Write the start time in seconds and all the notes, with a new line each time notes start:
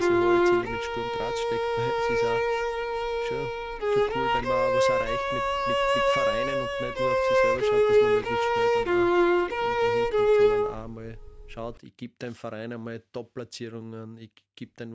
0.00 F4
0.65 A#4
3.79 G#4
4.11 A#4
4.44 C5
5.06 C#5
6.95 C5
7.59 G#4
8.24 A#4
8.86 F4
9.50 A#4
10.11 G#4